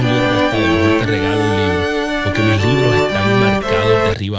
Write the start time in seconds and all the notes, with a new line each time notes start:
0.00 B3 D4 D5 G5
0.51 A3 E4 C#5
1.02 D4 A4 F#5
2.07 D5
2.33 E4 C#5 G5
2.57 D3 F#4 D5 A5
3.08 G3 G4 G5
3.61 A3 A4 C5 E5